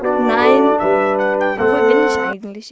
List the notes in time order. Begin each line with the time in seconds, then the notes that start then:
0.00 B3 D4 F#4 D5
0.39 A3
0.78 G3 B4 E5
1.18 F#5
1.39 G5
1.57 A3 C4 A4 F#5